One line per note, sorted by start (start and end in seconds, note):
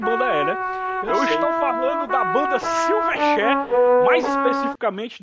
0.01 1.07 F#4
1.07 2.09 E4
2.09 2.61 F#4
2.63 3.16 E4
3.16 3.41 D4
3.41 3.67 C#4
3.70 4.22 B3
4.24 4.75 C#4